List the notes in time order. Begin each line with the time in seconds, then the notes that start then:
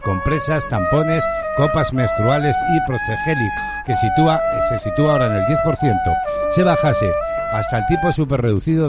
0.01 C#5
0.73 D#5
0.95 E5
1.42 D#5
1.95 E5
2.40 F#5
2.89 G#5
3.85 F#5
4.31 E5
4.81 D#5
5.27 E5
5.76 F#5
6.24 D5
7.20 E5
7.67 F#5
7.89 G5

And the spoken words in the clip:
compresas, tampones, copas menstruales y Protegelic, que se sitúa ahora en el 10%, se bajase hasta el tipo superreducido